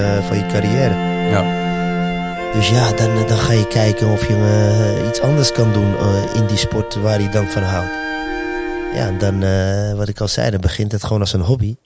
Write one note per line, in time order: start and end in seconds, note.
0.00 2.36 F3
0.00 2.36 C4
0.00 2.35 A4
0.00 3.53 F5
2.35 3.53 A3
2.35 7.07 F4
2.35 3.53 C5
3.53 7.06 A#3
3.53 9.42 A#4
3.53 7.05 D5
7.05 8.25 D#4
7.05 9.45 D#4
7.05 9.40 G5
8.25 9.42 F4